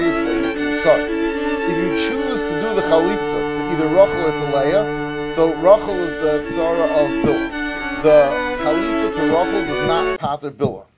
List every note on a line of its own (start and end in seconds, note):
0.00 0.56 C#4
0.00 0.54 E4
0.00 8.03 A4
0.00 0.25 E5
0.25 0.38 F#5
0.42 0.56 G5
0.54 1.07 D4
0.54 1.08 D4
0.54 1.09 F#5
1.07 2.15 C#4
1.07 1.33 E4
1.07 1.89 A5
1.33 1.60 D4
1.61 2.15 E4
1.89 2.16 G5
2.16 3.20 D4
2.16 6.44 D4
2.16 6.45 F#5
3.20 5.87 D3
5.91 6.43 D4
6.43 7.50 C#4
6.43 6.71 E4
6.43 7.25 A5
6.73 6.97 D4
6.97 7.51 E4
7.26 7.51 G5
7.50 7.77 D4
7.50 8.58 D4
7.50 8.04 F#5
7.78 8.05 C#4
8.03 8.59 B3
8.03 8.84 B4
8.03 8.29 G5
8.29 8.56 F#5
8.57 9.12 C#4
8.57 9.12 E4
8.57 9.11 E5
8.85 9.65 A4
9.12 9.39 D4
9.12 9.36 D4
9.12 10.16 F#5
9.36 9.63 C#4
9.36 9.68 E4
9.67 9.92 B3
9.67 10.16 F#4
9.67 9.93 D5
9.92 10.16 A3
9.92 10.16 C#5